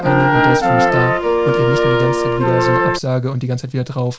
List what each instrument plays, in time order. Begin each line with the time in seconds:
0.00 bassoon F3, clarinet D4, oboe A#4, flute G5
0.32 bassoon D#3
0.59 bassoon F3, clarinet C4, oboe A4, flute F5
0.90 clarinet F4, flute D#5
1.21 bassoon A#3, oboe A#4, flute D5
2.39 bassoon F3, oboe A4, flute C5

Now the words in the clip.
einnehmen und der ist für mich da und eben nicht nur die ganze Zeit wieder so eine Absage und die ganze Zeit wieder drauf.